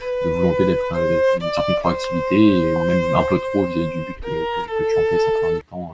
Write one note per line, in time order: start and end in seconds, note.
0.00 0.93 B4
0.93 1.40 C5
1.40 1.83 D5
1.83 4.18 C5
4.22 4.68 A#4
4.68 5.61 A4